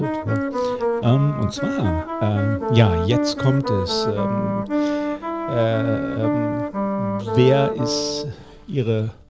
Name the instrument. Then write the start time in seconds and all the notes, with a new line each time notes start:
bassoon
0.00 D#4
0.25 C#4
0.51 B3
0.79 A#3
1.02 G#3
1.56 C#4
1.82 D#4
2.06 E4
2.34 C#4
2.59 A3
3.08 D4
3.35 C#4
3.63 B3
3.87 A3
4.15 G3
4.67 D4
5.21 E4
5.69 C#4
6.20 D4
6.72 G3
7.25 A3
7.76 D3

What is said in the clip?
Gut, ja. Ähm, und zwar, ähm, ja, jetzt kommt es. Ähm, äh, ähm, wer ist Ihre